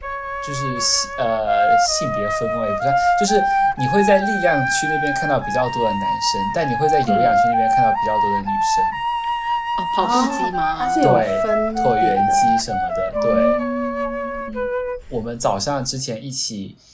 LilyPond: \new Staff \with { instrumentName = "flute" } { \time 4/4 \tempo 4 = 128 cis''2. f''4 | dis''2 f''4 g''4 | gis''4 g''2~ g''8 gis''8 | ais''2 gis''8 g''8 f''4 |
g''4 ais''4 a''4 ais''4~ | ais''2 a''8 g''8 fis''4 | e''4 fis''4 g''4 fis''8 e''8 | d''4 cis''2 b'4 | }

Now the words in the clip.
就是性呃性别分位也不算，就是你会在力量区那边看到比较多的男生，但你会在有氧区那边看到比较多的女生。哦，跑步机吗？它是有分椭圆机什么的。对，嗯，我们早上之前一起